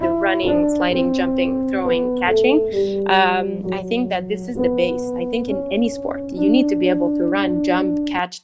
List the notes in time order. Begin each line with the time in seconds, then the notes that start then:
0.00 E4
0.46 D4
0.93 C4
1.84 B3
2.26 A3
2.72 G3
3.64 F#3
4.56 B3
5.48 C#4
6.36 D4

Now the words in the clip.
the running, sliding, jumping, throwing, catching. Um, I think that this is the base. I think in any sport, you need to be able to run, jump, catch,